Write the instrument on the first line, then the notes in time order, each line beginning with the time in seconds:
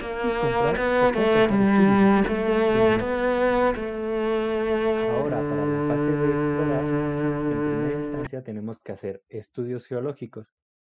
cello
0.00 A#3
0.76 B3
1.14 A3
1.48 G3
2.27 A3
2.99 B3
3.75 A3
5.24 D3